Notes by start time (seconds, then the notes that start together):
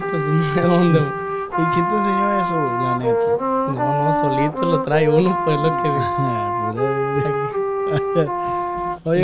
0.00 G4
1.52 F4
3.01 A#3
3.38 C4
3.77 D4
4.52 C4
4.87 A#3
5.23 F4
6.76 G#4
7.51 G4
8.25 F4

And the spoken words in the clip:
pues si no de dónde. pues. ¿Y quién te enseñó eso, güey? La neta. No, no, solito lo trae uno, pues lo que vi. Pura verga. Oye,